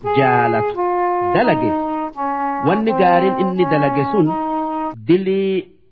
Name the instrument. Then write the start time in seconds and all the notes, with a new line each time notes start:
saxophone
0.03 G#4
0.73 F4
1.40 D#4
2.12 C#4
2.84 C4
3.54 C#4
4.23 D#4